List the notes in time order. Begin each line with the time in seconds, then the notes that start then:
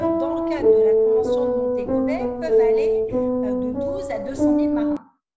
0.00 E4
0.61 A3
1.24 B3
1.88 C4
2.18 B3
2.47 A3
3.11 B3
3.74 C#4
4.38 D4